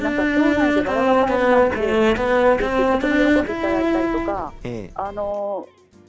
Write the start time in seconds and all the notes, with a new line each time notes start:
0.00 D4
0.86 C4
1.27 B3
1.75 A3
2.16 B3
2.61 C4
3.01 D4
3.47 E4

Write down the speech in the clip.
なんか町内でバラが買えるなんてって言ってとても喜んでいただいたりとか、ええ、あの